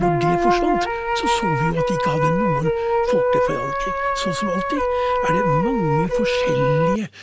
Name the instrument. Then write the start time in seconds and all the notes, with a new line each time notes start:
flute
0.00 F4
0.85 A#4
1.75 B4
2.62 A#4
3.06 B4
3.47 C#5
4.77 B4
5.62 A#4
6.09 B4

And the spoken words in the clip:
Når det forsvant, så så vi jo at de ikke hadde noen folkelig forankring. Så som alltid er det mange forskjellige